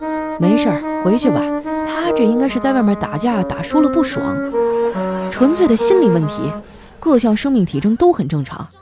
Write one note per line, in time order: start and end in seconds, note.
0.00 0.39 D#4
0.39 0.81 D4
0.81 1.20 D#4
1.20 1.62 D4
1.64 2.04 D#4
2.04 2.46 D#3
2.47 3.29 G#3
3.29 3.68 C#3
3.68 4.09 C4
4.09 4.51 C#4
4.51 4.92 A#3
4.93 5.34 F#3
5.34 5.76 G#3
5.77 6.19 A#3
6.20 6.61 G#3